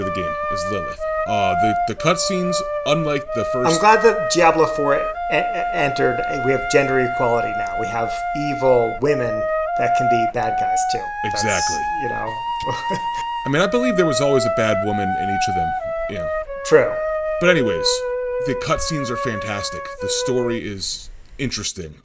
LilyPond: \new Staff \with { instrumentName = "flute" } { \time 4/4 \tempo 4 = 93 d''4. dis''8 f''4 d''4~ | d''4 dis''2. | f''1~ | f''2 dis''4 f''4 |
fis''4 gis''2 ais''4~ | ais''4 dis''4 e''4 fis''4~ | fis''8 e''8 dis''8 cis''8 dis''4 b'4~ | b'4 cis''2 b'4 | }